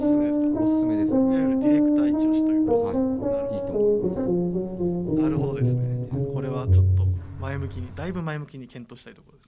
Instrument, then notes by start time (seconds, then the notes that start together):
tuba
0.00 D4
0.55 D#4
1.11 C4
1.61 D4
2.13 D#4
2.67 A#3
2.92 C4
3.21 C#4
3.72 G#3
4.02 F#3
4.16 C4
4.26 F3
4.53 F#3
4.79 F3
5.08 D#3
5.35 C#3
5.60 B2
6.12 C#3
6.65 F#2